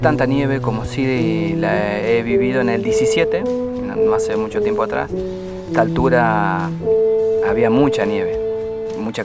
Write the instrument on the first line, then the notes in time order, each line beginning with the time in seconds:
tuba
0.00 B2
1.15 E3
1.70 F#3
2.28 G3
2.84 A3
3.40 B3
3.94 A3
4.52 G#3
5.10 F#3
5.67 E3
6.82 A3